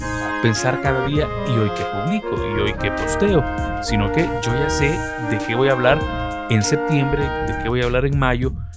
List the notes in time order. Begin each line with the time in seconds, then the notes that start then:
0.00 G#3 D#4 G#4 C5
0.54 C#4 F4 F5
0.82 G4 A#4
1.10 G#3 G#4 C5 D#5
1.35 G3
1.65 F3 F5
1.91 G#3
2.21 A#3 F4 C#5
2.49 A#4
2.63 G#4
2.73 C4 D#4 G4 D#5
3.01 A#3
3.29 G#3 C5 F5
3.84 A#3 D4 A#4
4.41 D#3 D#4 G5
4.94 D#4
5.21 D4
5.50 C4 C5
5.81 A#3
6.06 G#3 F5
6.60 A#3 D4 A#4
7.15 D#3 D#4 G5